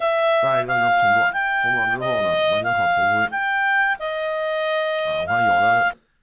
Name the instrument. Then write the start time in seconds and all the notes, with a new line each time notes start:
clarinet
0.00 E5
0.67 F5
1.32 G5
1.99 D#5
2.63 F5
3.30 G5
3.99 D#5
5.26 F5